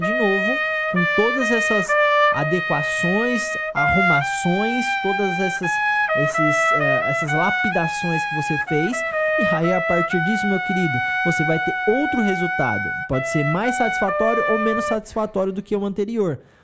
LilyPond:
\new Staff \with { instrumentName = "trumpet" } { \time 4/4 \tempo 4 = 128 dis''2 d''4 dis''4 | d''4 dis''2. | f''4 g''2. | gis''4 dis''8 e''4 dis''8 e''8 fis''8~ |
fis''8 gis''2 fis''8 e''8 dis''8~ | dis''8 e''4 fis''2~ fis''8~ | fis''1 | e''4 fis''4 d''2 | }